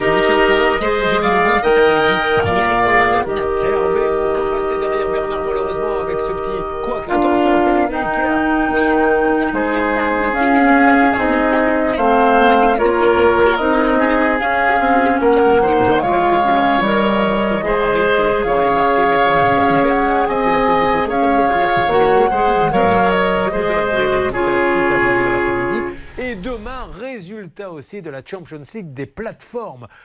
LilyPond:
<<
  \new Staff \with { instrumentName = "flute" } { \time 4/4 \tempo 4 = 74 dis''4. f''8 g''4 f''4 | dis''1~ | dis''8. f''4 g''2 c''16~ | c''8. f''4 dis''4 f''4 cis''16~ |
cis''8. dis''4 f''4 fis''4 f''16~ | f''8. dis''2 f''4~ f''16~ | f''8 fis''8 gis''4 f''4 fis''4 | f''8 dis''4. cis''2 | }
  \new Staff \with { instrumentName = "oboe" } { \time 4/4 ais'4 c''8 d''8 dis''4 d''4 | ais'1~ | ais'2.~ ais'8. gis'16~ | gis'2~ gis'8. c''4 ais'16~ |
ais'4~ ais'16 gis'4. ais'8 c''8 cis''16~ | cis''4.~ cis''16 c''4 cis''4~ cis''16~ | cis''4 dis''4 cis''4. c''8 | cis''4 c''4 gis'2 | }
  \new Staff \with { instrumentName = "clarinet" } { \time 4/4 g'4 gis'4 ais'4. gis'8 | g'1~ | g'8. f'4 dis'2~ dis'16~ | dis'8. cis'4 dis'4 c'4 f'16~ |
f'8. dis'4 cis'4. dis'8 f'16~ | f'16 cis'8 ais'4 gis'2~ gis'16~ | gis'2. fis'8 gis'8 | ais'4 gis'8 fis'8 f'2 | }
  \new Staff \with { instrumentName = "bassoon" } { \time 4/4 dis'4 gis4 dis4 ais,4 | dis1~ | dis8. d'4 dis'4 dis4 gis16~ | gis8. cis'4 c'4 a4 ais16~ |
ais8. c'4 cis'8 c'8 ais4 gis16~ | gis8. g4 gis4 cis4~ cis16 | cis'4 c'4 cis'8 f'8 ais8 gis8 | fis4 gis4 cis2 | }
>>